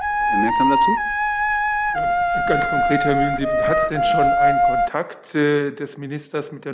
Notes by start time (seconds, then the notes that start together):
0.00 G#5
0.47 A#5
0.96 G#5
1.94 F5
3.40 D#5
3.94 F5